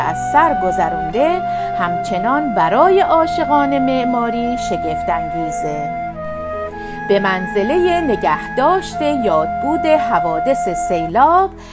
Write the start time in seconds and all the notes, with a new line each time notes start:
0.00 F#5
1.15 F5
6.14 D#5
6.71 G#5
8.90 F5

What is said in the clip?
از سر گذرونده همچنان برای عاشقان معماری شگفتانگیزه. به منزله نگهداشت یادبود حوادث سیلاب